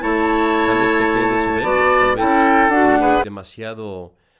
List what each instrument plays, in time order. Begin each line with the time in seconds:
0.00 bassoon A3, clarinet E4, oboe C#5, flute A5
1.62 bassoon B3, clarinet F#4, oboe D5
2.16 bassoon C#4, clarinet E4, oboe A4, flute G5
2.68 bassoon D4, clarinet F#4, flute F#5
2.99 clarinet G#4, oboe B4